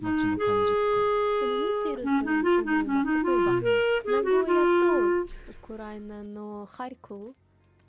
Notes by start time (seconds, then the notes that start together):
0.00 D#4
0.36 G#4
2.02 C#4
2.23 D#4
2.42 F4
2.63 D#4
2.84 C#4
3.03 D#4
3.23 F4
3.61 A#4
4.04 G#4
4.23 F#4
4.45 F4